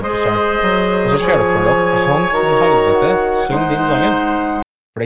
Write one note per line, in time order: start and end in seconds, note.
0.00 0.58 G#3
0.00 2.33 G#4
0.00 1.18 C5
0.00 1.17 D#5
0.62 1.20 F#3
1.18 2.31 F3
1.18 3.48 C#5
1.18 2.33 G#5
2.31 3.46 D#3
2.31 3.48 F#4
2.31 2.91 A#5
2.92 4.62 F#5
3.48 4.62 G#3
3.48 4.62 D#4
3.48 4.62 C5